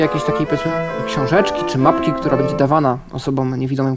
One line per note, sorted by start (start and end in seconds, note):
0.00 0.22 B3
0.00 0.45 F4
0.00 0.22 G#4
0.00 0.45 D5
0.22 0.44 A3
0.22 0.43 A4
0.43 0.66 G#3
0.43 1.34 E4
0.43 1.09 B4
0.43 0.88 E5
0.67 0.89 E3
0.88 1.33 A3
0.88 1.32 C5
1.13 1.32 A4
1.32 1.77 B3
1.32 1.79 D4
1.32 1.54 G4
1.32 1.77 D5
1.55 1.77 F4
1.78 2.20 C4
1.78 2.67 C4
1.78 2.23 E4
1.78 2.22 E5
2.20 2.64 F3
2.20 2.69 A4
2.20 2.66 D5